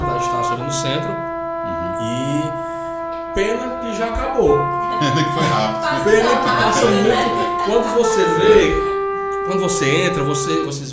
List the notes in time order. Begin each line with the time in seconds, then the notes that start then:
0.00 F4
0.59 E4
4.46 F4
5.63 E4
6.24 F4
6.83 G4
7.12 F4
7.71 E4
8.03 A4
8.61 G4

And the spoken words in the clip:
da Estácio ali no centro. Uhum. E pena que já acabou. Pena que foi rápido. Pena que passa muito. Né? Quando você vê, quando você entra, você, vocês